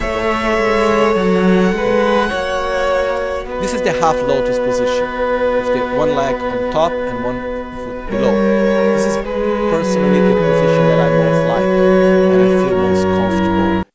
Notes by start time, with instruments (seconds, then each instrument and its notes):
0.00 cello A3, viola A4, violin C#5 E5
0.57 cello G#3
1.15 cello F#3, violin F#5
1.72 cello G#3, violin B4
2.29 cello A#3, viola F#4, violin C#5
3.44 cello B3, violin B4 D#5
8.08 cello G3, viola A#4, violin C#5
9.24 cello G#3, viola G#4, violin B4
9.79 cello F#3
10.38 cello E3, violin C#5
11.54 cello F#3, viola F#4
12.70 cello F#2, violin A#4
13.27 viola E4